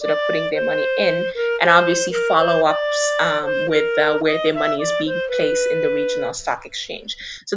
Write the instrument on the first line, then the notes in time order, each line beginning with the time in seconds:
clarinet
0.00 D5
0.53 C5
1.34 A#4
1.60 C5
2.10 A#4
2.37 C5
2.66 D5
3.43 C5
3.69 A#4
4.26 D#5
4.54 E5
4.78 D5
5.05 C5
5.29 B4